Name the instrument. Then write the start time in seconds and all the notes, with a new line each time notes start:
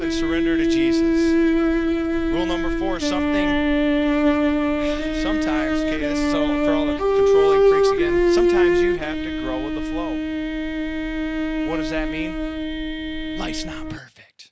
viola
0.00 E4
3.00 D4
4.99 D#4
6.00 D4
6.99 G4
7.97 F4
9.00 D#4